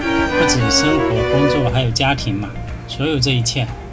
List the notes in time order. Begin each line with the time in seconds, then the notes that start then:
0.00 C#4 E4 A#4 G5
0.29 B3 D4 B4
0.57 A#3 C#4 C#5 F#5
0.86 F#4
0.97 E4
1.15 B3 B4 D5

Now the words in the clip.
不止生活、工作，还有家庭嘛，所有这一切。